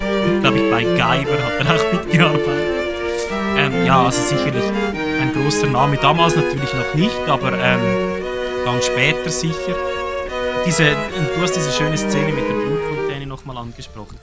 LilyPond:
<<
  \new Staff \with { instrumentName = "violin" } { \time 4/4 \tempo 4 = 146 d''4 cis''4 d''8 e''8 f''4 | e''4 d''2. | e''4 f''8 dis''8 d''4 dis''8 f''8 | g''4 gis''4 dis''4 gis''4 |
fis''4 dis''4 cis''2 | dis''2. cis''4~ | cis''4 dis''4 e''4 fis''8 f''8 | dis''4. cis''8 b'4 ais'4 | }
  \new Staff \with { instrumentName = "violin" } { \time 4/4 ais'4 a'4. cis''8 d''4 | cis''4 a'2 ais'4~ | ais'4 a'8 g'8 f'4 g'8 gis'8 | ais'4 gis'4 b'8 ais'8 gis'4 |
cis''4 b'4 ais'2 | b'2. cis''4~ | cis''4 b'2 cis''4~ | cis''8 b'8 ais'4. gis'4 g'8 | }
  \new Staff \with { instrumentName = "viola" } { \time 4/4 g'8 f'8 e'4 f'8 g'8 a'8 ais'8 | a'8. g'16 f'2. | g'4 c'4 d'8 c'8 ais4 | dis'2 gis'8 fis'8 f'4 |
fis'1~ | fis'1~ | fis'2 gis'4 fis'4~ | fis'8 gis'8 dis'2. | }
  \new Staff \with { instrumentName = "cello" } { \time 4/4 g2 f8 e8 d8 d'8 | a4 d4 d'8 c'8 ais4 | g4 f4 ais8 gis8 g4 | dis4 gis4. ais8 b4 |
ais4 b4 fis2 | b2. ais4~ | ais4 b4 ais8 gis8 ais4 | b4 g4 gis4 dis4 | }
>>